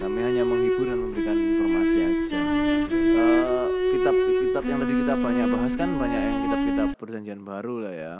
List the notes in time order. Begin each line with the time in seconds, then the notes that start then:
0.00 F#4
1.15 E4
2.30 D4
2.90 E4
3.45 F#4
4.63 B3
5.77 C#4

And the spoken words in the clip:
kami hanya menghibur dan memberikan informasi aja. Iya, Eh, kitab-kitab yang tadi kita banyak bahas kan banyak yang kitab-kitab perjanjian baru lah ya.